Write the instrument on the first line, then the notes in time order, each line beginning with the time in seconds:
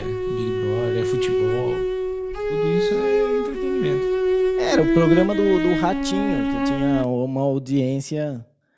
viola
0.00 F#4
2.34 G#4
3.54 F#4
4.71 E4
5.28 D#4
5.89 C#4